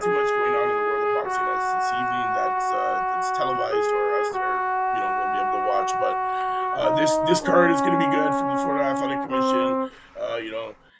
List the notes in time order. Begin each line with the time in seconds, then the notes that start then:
0.00 G#4
1.24 F#4
3.70 G#4
4.33 F#4
6.82 D#4
7.42 C#4
9.28 C4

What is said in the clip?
too much going on in the world of boxing as this evening that's uh, that's televised or us or you know we'll be able to watch. But uh, this this card is going to be good from the Florida Athletic Commission. Uh, you know